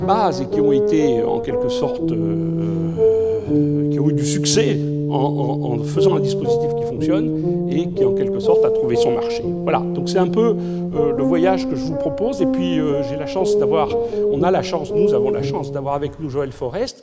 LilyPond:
\new Staff \with { instrumentName = "tuba" } { \time 4/4 \tempo 4 = 121 fis4 gis4 ais4 b4 | e2 a4 d4~ | d1 | g4 ais4 dis4 f4 |
g4 a4 ais4 f4~ | f2 ais8 c'4. | cis'4 c'4 cis'4 gis4 | ais8 gis8 fis4 gis4 cis4 | }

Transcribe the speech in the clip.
base et qui ont été en quelque sorte, qui ont eu du succès en faisant un dispositif qui fonctionne et qui en quelque sorte a trouvé son marché. Voilà, donc c'est un peu euh, le voyage que je vous propose. Et puis euh, j'ai la chance d'avoir, on a la chance, nous avons la chance d'avoir avec nous Joël Forest,